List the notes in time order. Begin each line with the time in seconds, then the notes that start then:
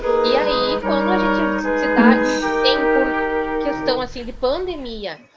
0.00 A#3 D#4 G#4 B4
0.40 G#3
0.82 G3 D#4 A#4 C#5
1.62 G#3 G#4 B4
2.41 D#3 G4 A#4